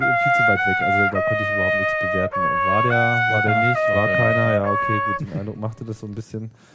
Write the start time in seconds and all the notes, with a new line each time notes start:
0.00 F5
0.56 F#5
0.81 F5
1.14 D#5
2.31 C#5
2.89 F#5
3.47 F5
3.74 D#5
4.64 C#5